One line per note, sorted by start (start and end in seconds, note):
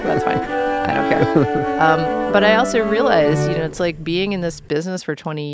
0.00 0.22 D4
0.00 0.21 F#4
0.00 0.46 A4
0.00 0.47 F#5
0.21 0.45 C4
0.21 0.44 E4
0.45 0.91 B3
0.45 0.90 D4
0.45 0.93 B4
0.45 1.38 G5
0.90 1.37 C#4
0.90 1.36 E4
0.90 1.82 A4
1.36 2.75 D4
1.36 1.60 D4
1.36 2.29 F#5
1.62 1.81 C#4
1.81 2.04 B3
1.81 2.74 B4
2.05 2.28 A3
2.29 2.77 G3
2.29 2.97 E5
2.75 3.23 A3
2.75 3.21 C#4
2.75 3.68 A4
2.97 3.67 D5
3.22 3.69 D3
3.22 3.69 F#4